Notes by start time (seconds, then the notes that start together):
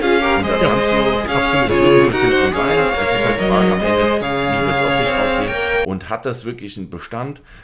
0.00 C#4 F4 G#4 F5
0.20 G4 A#4
0.40 G#3 G#4 C5 D#5
1.26 C#4 C#5 F5
1.67 C#3 F4 G#4 C#5
2.10 D#4 F#4 A#4 F#5
2.29 C5
2.51 C#4 G#4 C#5 F5
2.75 C4
2.94 A#3 A#4
3.16 G#3
3.39 F#3 D#5
3.80 G#3 G#4 C5
4.20 C#3 C#5 F5
5.04 C4
5.46 A#3 A#4 G5